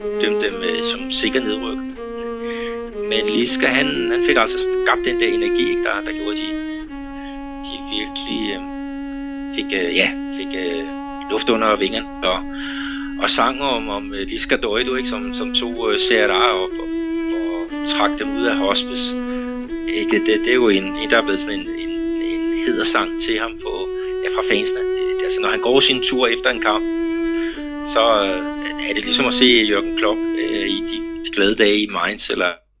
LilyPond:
\new Staff \with { instrumentName = "viola" } { \time 4/4 \tempo 4 = 61 gis8 ais8 c'4 ais4 gis8 c'8 | f'8 fis'8 f'4 dis'4 cis'4~ | cis'1~ | cis'2. b4 |
fis'4 e'4 d'8 cis'8 b4 | e'4 d'4 e'2 | fis'2. e'4 | d'4. b8 e'2 | }